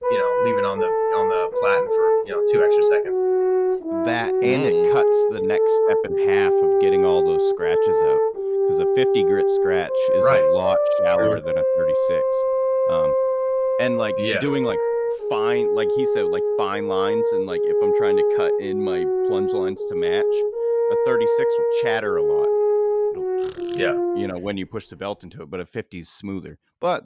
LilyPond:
\new Staff \with { instrumentName = "horn" } { \time 4/4 \tempo 4 = 79 b'4 a'4 b'8 a'8 gis'4 | fis'4 e'8 fis'8 gis'4 a'4 | g'2 a'4 g'4~ | g'4 c''4 d''4 c''4~ |
c''2. ais'4 | gis'2 ais'4 gis'4~ | gis'8 fis'4. gis'4 ais'4~ | ais'4 gis'4. fis'8 f'4 | }